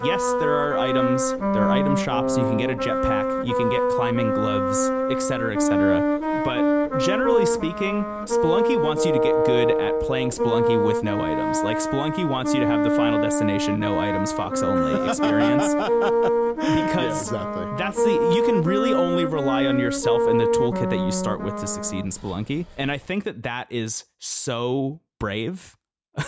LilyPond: \new Staff \with { instrumentName = "bassoon" } { \time 4/4 \tempo 4 = 87 b4 c'4 g4 c4 | c'4 b4 c'2 | d'4 dis'8 d'8 c'8 ais8 gis4 | ais4 dis2 ais4 |
dis'2 d'2 | dis'4 c'4 d'4 ais4 | dis'4 gis4 ais4 c'4 | cis'4 ais4 fis4 gis4 | }